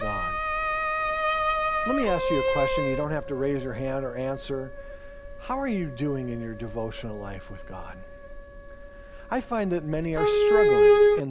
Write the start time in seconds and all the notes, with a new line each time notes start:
0.00 D#5
2.05 C5
3.05 C#5
10.17 G#4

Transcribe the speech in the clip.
God. Let me ask you a question. You don't have to raise your hand or answer. How are you doing in your devotional life with God? I find that many are struggling in